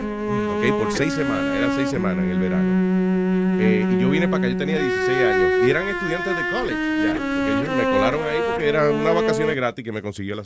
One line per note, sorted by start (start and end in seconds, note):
0.00 0.95 G#3
0.97 1.93 C#4
1.95 4.76 F#3
4.76 5.71 F#4
5.71 6.66 F4
6.68 7.16 D#4
7.17 7.65 C#4
7.66 8.12 C4
8.12 8.60 A#3
8.61 9.54 A3